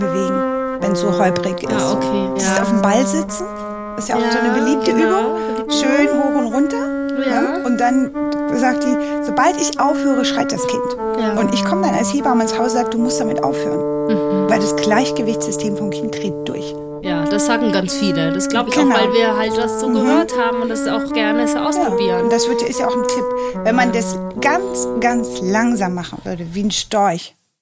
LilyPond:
\new Staff \with { instrumentName = "bassoon" } { \time 4/4 \tempo 4 = 74 c'4 f4 c4 g4 | gis4 a2 d'4 | cis'2 d'2 | cis'4 b8 a8 g4 a4 |
d1~ | d4 d'4 cis'4 b4 | a4 b8 cis'8 d'4 ais4 | b4 fis4 b,2 | }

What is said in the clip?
bewegen, wenn es so holprig ah, ist. Ah, okay. So. Ja. auf dem Ball sitzen, ist ja auch ja, so eine beliebte genau, Übung. Beliebte Schön Übung. hoch und runter. Ja. ja. Und dann sagt die, sobald ich aufhöre, schreit das Kind. Ja. Und ich komme dann als Hebamme ins Haus und sage, du musst damit aufhören. Mhm. Weil das Gleichgewichtssystem vom Kind dreht durch. Ja, das sagen ganz viele. Das glaube ich genau. auch, weil wir halt das so mhm. gehört haben und das auch gerne so ausprobieren. Ja, und das wird, ist ja auch ein Tipp. Wenn man das ganz, ganz langsam machen würde, wie ein Storch,